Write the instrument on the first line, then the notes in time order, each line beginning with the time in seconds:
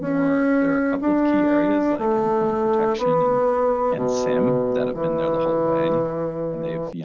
bassoon
0.00 C#4
1.01 D4
1.98 A3
2.97 B3
3.96 B2
4.94 E3